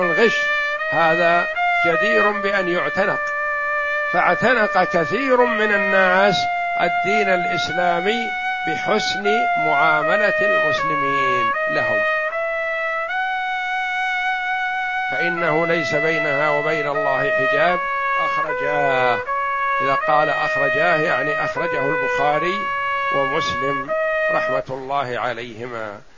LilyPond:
\new Staff \with { instrumentName = "trumpet" } { \time 4/4 \tempo 4 = 78 d''4 dis''4 f''8 dis''8 d''4~ | d''2. dis''4 | f''2 fis''2 | f''4 dis''4 cis''4 dis''4 |
e''4 fis''2. | e''2 dis''4 cis''4 | b'4 cis''4 dis''2 | b'4 cis''2 dis''4 | }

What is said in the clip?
الغش هذا جدير بأن يعتنق. فاعتنق كثير من الناس الدين الإسلامي بحسن معاملة المسلمين لهم. فإنه ليس بينها وبين الله حجاب أخرجاه. إذا قال أخرجاه يعني أخرجه البخاري ومسلم رحمة الله عليهما.